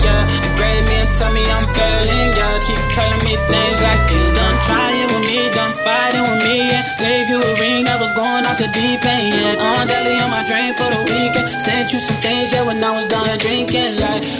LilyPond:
\new Staff \with { instrumentName = "trumpet" } { \time 4/4 \tempo 4 = 146 d''2. cis''4 | b'4 e''4 c''2 | d''4 e''4 d''2 | c''4 d''4 dis''4 f''4 |
g''4 gis''4 dis''4 f''4 | g''4 gis''2 dis''4 | f''4 g''4 gis''4 f''4 | g''4 gis''2. | }